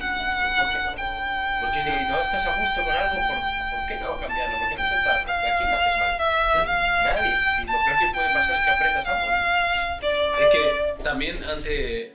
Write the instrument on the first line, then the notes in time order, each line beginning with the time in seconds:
violin
0.00 F#5
0.97 G5
4.28 A5
4.77 G5
5.27 F5
6.19 E5
6.66 F5
7.16 G5
7.67 A5
8.13 G5
9.04 F5
10.02 D5